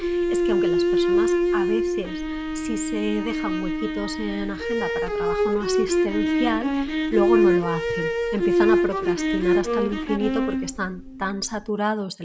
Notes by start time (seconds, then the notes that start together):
0.00 F4
2.05 D#4
4.59 A#4
5.07 G#4
5.61 F#4
5.88 F4
6.08 D#4
6.62 C#4
6.87 D#4
7.12 F4
7.62 A#4
8.38 F4
8.91 G4
9.04 F4
9.17 D#4
9.41 F4
9.64 A#3
9.92 D#4
10.07 C#4
10.18 C4